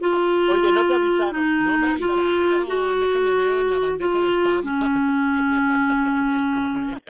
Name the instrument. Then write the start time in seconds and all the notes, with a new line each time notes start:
clarinet
0.00 F4
1.31 D#4
1.99 F4
2.66 F#4
3.98 F4
4.63 C#4